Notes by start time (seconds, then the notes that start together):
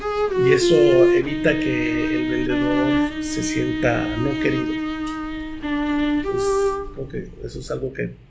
0.00 G#4
0.31 F#4
0.59 F4
1.26 D#4
2.49 D4
3.10 D#4
5.62 D4
6.24 G4